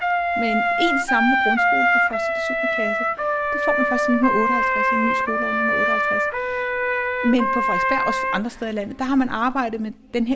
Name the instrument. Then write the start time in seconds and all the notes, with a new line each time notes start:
trumpet
0.00 F5
1.07 G5
1.56 F5
2.11 E5
3.17 D5
4.22 C5
5.26 D5
6.32 B4
7.38 C5